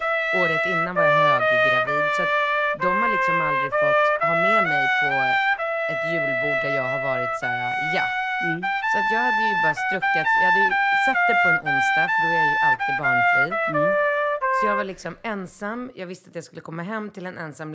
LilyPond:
\new Staff \with { instrumentName = "trumpet" } { \time 4/4 \tempo 4 = 129 e''2 d''4 dis''4 | d''2 c''2 | d''4 e''4 fis''4 g''4 | e''1 |
fis''2~ fis''8 g''8 a''4~ | a''4 fis''8 g''8 a''4 g''4 | f''4 g''4 a''4. g''8 | f''4 e''8 d''4. c''4 | }